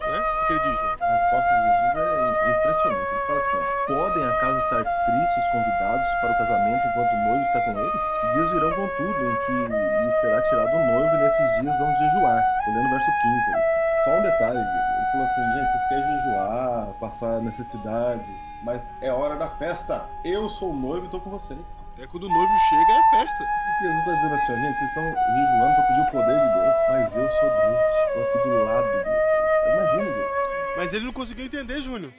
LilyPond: \new Staff \with { instrumentName = "flute" } { \time 4/4 \tempo 4 = 62 dis''4 f''4 dis''4 cis''4 | dis''4 f''2. | dis''4 cis''4 dis''4 e''4 | fis''4 gis''4 e''4 fis''4~ |
fis''4 gis''2.~ | gis''2. a''4 | gis''2 fis''4 e''4 | dis''4 cis''4 dis''4 cis''4 | }